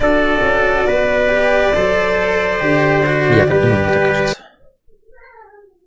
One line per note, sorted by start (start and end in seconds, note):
0.00 0.40 D4
0.00 1.29 F#4
0.00 0.87 A4
0.00 4.33 D5
0.41 0.85 C#4
0.87 1.74 B3
0.87 1.74 B4
1.29 1.72 G4
1.74 2.61 F#3
1.74 2.60 A4
1.74 3.48 C5
2.60 3.48 D3
2.60 3.03 G4
3.05 3.47 F#4
3.47 4.33 G3
3.47 4.33 G4
3.47 4.33 B4